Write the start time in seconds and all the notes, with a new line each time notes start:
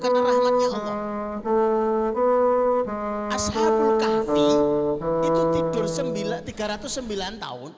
0.00 B3
0.70 G#3
1.43 A3
2.13 B3
2.86 G#3
3.53 A3
4.25 D3
5.00 E3